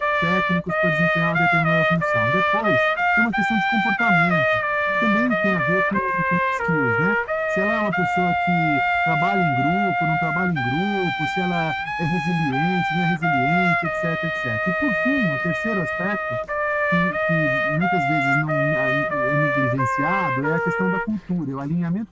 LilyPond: \new Staff \with { instrumentName = "trumpet" } { \time 4/4 \tempo 4 = 91 d''4 dis''4 f''8 dis''8 d''4 | dis''8 f''8 g''4 f''8 dis''8 d''4 | dis''8 d''8 c''4 ais'4 dis''4 | f''1 |
g''2 gis''4 g''4 | f''4 dis''2.~ | dis''4 d''4 dis''4 f''4 | dis''4 d''4 c''4 ais'4 | }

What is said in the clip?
técnicos para desempenhar uma determinada função. Depois, tem uma questão de comportamento, que também tem a ver com, com skills, né? Se ela é uma pessoa que trabalha em grupo, não trabalha em grupo, se ela é resiliente, se não é resiliente, etc, etc. E por fim, o terceiro aspecto que, que, muitas vezes não é negligenciado é a questão da cultura, é o alinhamento